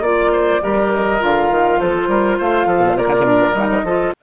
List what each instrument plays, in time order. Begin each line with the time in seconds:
0.00 bassoon A#3, clarinet F4, oboe D5, flute D5
0.32 oboe C5
0.61 bassoon G3, clarinet G4, oboe A#4
0.93 flute D#5
1.19 bassoon D3, clarinet F4, flute F5
1.50 bassoon D#3
1.79 bassoon F3, oboe A4, flute C5
2.07 bassoon G3, oboe A#4
2.37 bassoon A3, oboe C5, flute F5
2.65 bassoon F3, oboe A4
2.97 bassoon A#3, oboe A#4, flute D5
3.24 bassoon D4
3.54 bassoon G3, clarinet D#4, flute D#5
3.83 bassoon F3, clarinet F4, oboe A4